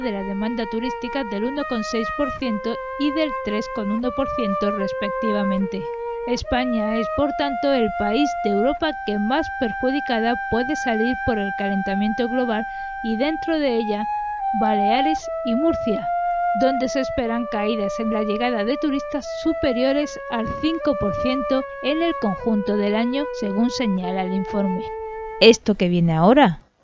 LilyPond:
\new Staff \with { instrumentName = "flute" } { \time 4/4 \tempo 4 = 75 ais'2 dis''4 c''4~ | c''4 d''4 c''4 ais'4 | dis''4 f''2 g''4~ | g''1~ |
g''4 gis''4 g''4 e''4 | f''4 e''8 d''2~ d''8 | e''4 cis''4 d''4 cis''4 | b'2 a'2 | }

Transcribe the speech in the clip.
de la demanda turística del 1,6% y del 3,1% respectivamente. España es, por tanto, el país de Europa que más perjudicada puede salir por el calentamiento global y dentro de ella Baleares y Murcia, donde se esperan caídas en la llegada de turistas superiores al 5% en el conjunto del año, según señala el informe. Esto que viene ahora,